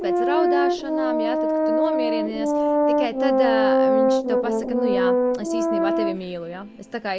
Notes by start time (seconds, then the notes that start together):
0.00 F4
0.78 D#4
2.33 D4
3.10 C4
4.24 B3
4.42 A3
4.65 B3
5.40 E4